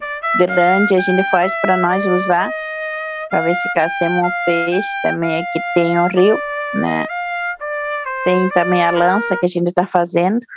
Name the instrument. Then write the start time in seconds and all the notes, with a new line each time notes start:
trumpet
0.00 D5
0.22 E5
0.48 F5
0.96 G5
1.41 E5
1.88 D5
2.37 D#5
3.29 F5
3.78 G5
4.23 F5
4.71 G5
5.22 F5
6.15 D5
6.85 D#5
7.09 F5
7.59 D5
8.05 C5
8.50 D5
8.95 A#4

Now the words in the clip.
Grande a gente faz para nós usar, para ver se caçamos um peixe. Também aqui tem o rio, né? Tem também a lança que a gente está fazendo,